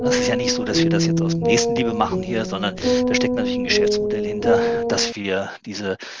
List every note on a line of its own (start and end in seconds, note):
0.00 0.71 B3
0.71 1.41 E3
1.41 2.09 A#3
2.09 2.79 F#3
2.83 3.69 B3
3.69 4.39 G#3
4.43 5.12 A#3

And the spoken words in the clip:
Es ist ja nicht so, dass wir das jetzt aus dem Nächstenliebe machen hier, sondern da steckt natürlich ein Geschäftsmodell hinter, dass wir diese